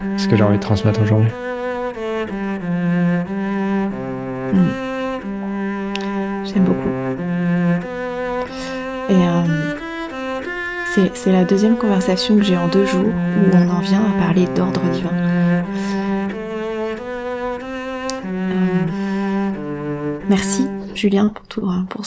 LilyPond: \new Staff \with { instrumentName = "cello" } { \time 4/4 \tempo 4 = 92 g4 a4 b4 a8 g8 | f4 g4 c4 c'4 | g2 c4 f4 | b4 c'4. d'8 e'8 c'8 |
f'4 b2 c'4 | f4 g4 c4 f4 | g4 a4 b4 c'4 | fis4 g4 d4 g4 | }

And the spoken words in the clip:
ce que j'ai envie de transmettre aujourd'hui. Mm. J'aime beaucoup. Et euh, c'est la deuxième conversation que j'ai en deux jours où on en vient à parler d'ordre divin. Euh, merci Julien pour tout pour